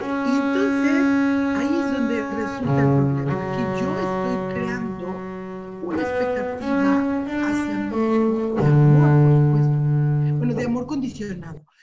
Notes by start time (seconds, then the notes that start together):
0.00 C#4
2.64 C#3
3.28 F#3
5.96 B3
6.60 C#4
7.26 D4
7.91 A3
8.59 D3